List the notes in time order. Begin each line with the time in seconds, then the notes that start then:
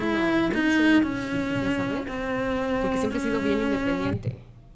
0.00 E4
0.54 D#4
1.03 C#4
2.07 C4
3.11 C#4